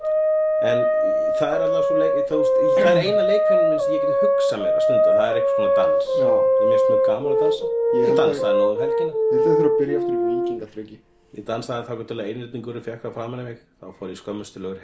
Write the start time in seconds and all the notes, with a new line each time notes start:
0.00 D#5
1.51 C#5
2.30 C5
3.05 D#5
3.78 C#5
4.57 D#5
5.29 C#5
6.05 C5
7.20 A4
7.60 A#4
8.36 C5
8.74 A#4
9.11 A4
9.86 F4